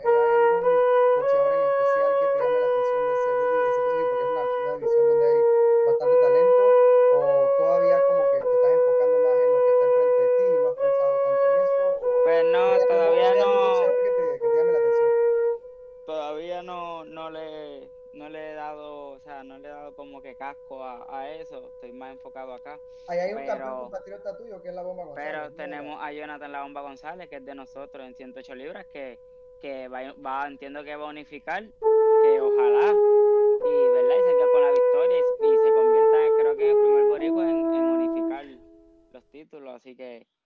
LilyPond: \new Staff \with { instrumentName = "horn" } { \time 4/4 \tempo 4 = 50 ais'8 b'8 cis''4 b'2 | ais'4 b'4 cis''4 b'4~ | b'4 cis''4 b'2 | ais'4 b'2.~ |
b'1~ | b'1~ | b'2~ b'8 a'8 gis'4 | b'4. a'4 gis'8 e'4 | }